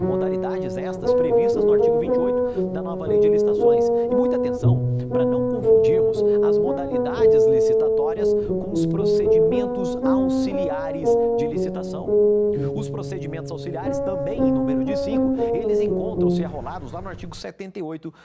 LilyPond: \new Staff \with { instrumentName = "tuba" } { \time 4/4 \tempo 4 = 117 fis2 b8 ais8 gis8 ais8 | b4 fis4 gis4 ais4 | b4 b,4 b4 a4 | gis4 cis'8 b8 a2 |
gis8 fis8 e8 gis8 a8 b4 c'8~ | c'8 cis'4 ais4 fis4 gis8~ | gis8 cis2~ cis8 cis'4 | c'4 cis'8 c'8 ais8 gis8 fis8 f8 | }